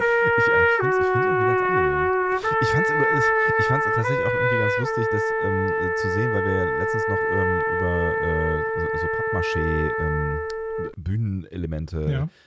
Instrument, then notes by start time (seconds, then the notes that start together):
trumpet
0.00 A#4
0.79 F#4
2.43 A4
4.03 B4
4.84 A4